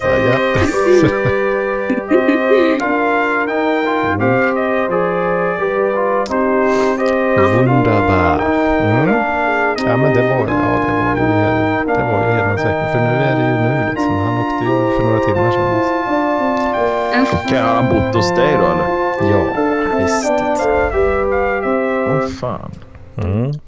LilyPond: <<
  \new Staff \with { instrumentName = "trumpet" } { \time 4/4 \tempo 4 = 86 dis''4 d''2 dis''4 | f''4 g''4 f''8 dis''8 d''4~ | d''4 c''4 dis''4 f''4 | g''4 f''4 dis''4 gis''4 |
g''4 f''4 g''2 | ais''2 a''2 | g''2 a''2~ | a''4 g''8 f''8 e''8 f''8 e''4 | }
  \new Staff \with { instrumentName = "horn" } { \time 4/4 c''4 b'2 c''4 | ais'2 c''2 | b'4 g'4 c''4 ais'4~ | ais'4. gis'8 g'4 ais'4~ |
ais'1~ | ais'4 c''2 d''4~ | d''4 c''2. | f''8 e''8 d''8 c''8 b'4 c''4 | }
  \new Staff \with { instrumentName = "trombone" } { \time 4/4 g'1 | f'4 dis'8 f'8 g'4 gis'4 | g'8 f'8 dis'4 g'4 f'4 | dis'4 d'4 dis'4 f'4 |
dis'4 d'4 dis'2 | f'4 g'4 f'2~ | f'4 e'4 f'4. g'8 | a'4 d'4 g'2 | }
  \new Staff \with { instrumentName = "tuba" } { \time 4/4 c'4 g2 c'4 | d'4 dis'4 c'4 f4 | g4 c'2 d'4 | dis'4 ais4 c'4 d'4 |
dis'4 ais4 dis4 dis'4 | d'4 e'4 f'8 e'8 d'8 c'8 | ais4 c'4 f4 f'8 e'8 | d'8 c'8 b8 a8 g4 c'4 | }
>>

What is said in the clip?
Så här, ja. mm. Wunderbar. Mm. Ja men det var, ja, det var ju, det var ju Hedmans vecka. För nu är det ju nu liksom. Han åkte ju för några timmar sedan. Liksom. Okej, okay, har han bott hos dig då eller? Ja, visst. Åh oh, fan. Mm.